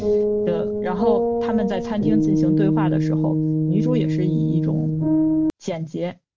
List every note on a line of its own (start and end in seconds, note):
0.00 0.99 G#3
0.99 1.99 A#3
2.02 5.01 D#3
5.01 5.50 D#4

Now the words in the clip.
的，然后他们在餐厅进行对话的时候，女主也是以一种简洁、